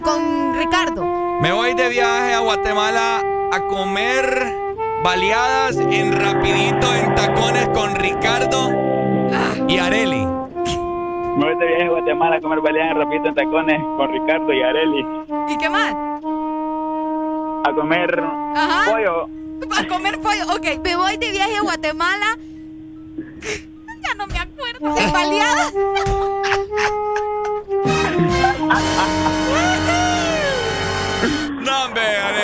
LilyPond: \new Staff \with { instrumentName = "saxophone" } { \time 4/4 \tempo 4 = 63 e'4 f'4 g'2~ | g'4 a'4 g'2~ | g'2 c'4 f'4~ | f'4 dis'8 d'8 dis'2 |
d'4 dis'2 d'4 | dis'1~ | dis'2 d'4 g'4 | gis'4 g'8 f'8 dis'2 | }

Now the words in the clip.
con Ricardo. Me voy de viaje a Guatemala a comer baleadas en rapidito en tacones con Ricardo y Areli. Me voy de viaje a Guatemala a comer baleadas en rapidito en tacones con Ricardo y Areli. ¿Y qué más? A comer Ajá. pollo. A comer pollo. Ok, me voy de viaje a Guatemala. Ya no me acuerdo. ¿En baleadas? No, hombre.